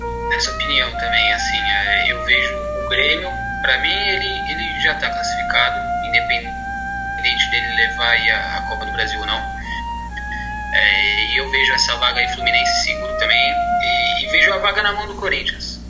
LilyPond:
\new Staff \with { instrumentName = "flute" } { \time 4/4 \tempo 4 = 131 ais'4 dis''4 f''4 g''4 | f''8 dis''8 d''2 g''4~ | g''2. f''4~ | f''2 g''2~ |
g''1~ | g''4 ais''4 gis''2~ | gis''4 ais''4 gis''8 fis''8 f''4 | dis''4 f''2 dis''4 | }